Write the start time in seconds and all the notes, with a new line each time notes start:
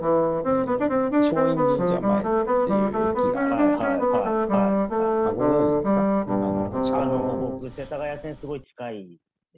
0.00 E3
0.43 C4
0.66 B3
0.79 D4
0.88 C4
1.10 D4
1.35 C4
1.55 B3
1.77 F3
2.01 G3
2.22 A3
2.46 B3
2.67 G3
2.92 A3
3.14 B3
3.33 C#4
3.56 D4
3.82 C#4
3.98 B3
4.24 A3
4.48 G3
4.89 A3
5.38 D3
5.83 G3
6.26 G2
6.71 C3